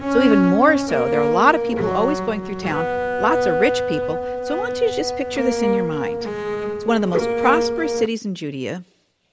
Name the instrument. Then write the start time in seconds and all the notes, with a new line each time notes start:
double bass
0.00 C#4
0.88 A#3
1.79 F#3
2.70 B3
5.36 A#3
6.25 G#3
7.18 A#3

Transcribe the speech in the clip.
So, even more so, there are a lot of people always going through town, lots of rich people. So, I want you to just picture this in your mind. It's one of the most prosperous cities in Judea,